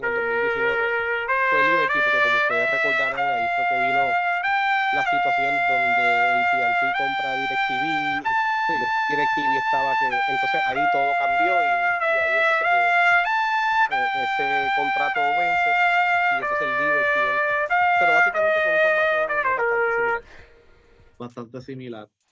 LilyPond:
\new Staff \with { instrumentName = "trumpet" } { \time 4/4 \tempo 4 = 95 ais'2 c''4 d''4 | e''4 f''2 g''4 | f''2. g''4~ | g''4 a''2. |
g''4 f''2 e''4 | f''4 a''4 g''2 | f''2 d''2 | f''4 dis''4. d''16 c''16 ais'4 | }